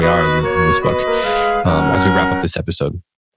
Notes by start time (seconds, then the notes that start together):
0.00 B3 F#4 B4 D#5
0.41 A#3 C#5
0.81 B3 B4 D#5
1.06 A#3
1.22 G#3 G#4 F5
1.62 F#3 C#4 A#4 F#5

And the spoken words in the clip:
we are in, the, in, this book um, as we wrap up this episode.